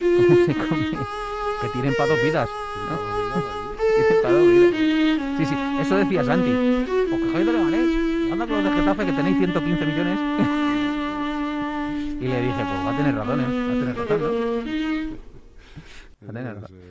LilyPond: \new Staff \with { instrumentName = "viola" } { \time 4/4 \tempo 4 = 127 f'4 dis'4 gis'2 | ais'4 gis'2. | a'4 f'4 dis'4 cis'4~ | cis'4 b4. fis'8 e'4~ |
e'2 d'4 cis'4 | d'1~ | d'2 cis'2 | b4. ais16 gis16 ais4 dis'4 | }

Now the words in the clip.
¿Cómo se come? Que tienen para dos ¿Eh? vidas. ¿Tienen para dos vidas allí? tienen para dos vidas. Sí, sí, eso decía Santi. Os quejáis de Leganés. Y anda con los de Getafe que tenéis 115 millones. y le dije, pues va a tener razón, ¿eh? Va a tener razón, ¿no? Va a tener razón.